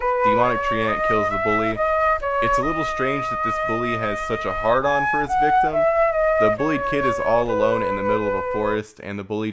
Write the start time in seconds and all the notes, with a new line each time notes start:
0.00 B4
0.43 C#5
0.87 D#5
1.30 E5
1.75 D#5
2.21 C#5
2.62 D#5
4.81 G#5
5.27 F#5
5.72 E5
6.12 D#5
6.57 C#5
7.47 B4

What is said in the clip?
demonic tree ant kills the bully. It's a little strange that this bully has such a hard on for his victim. The bullied kid is all alone in the middle of a forest, and the bully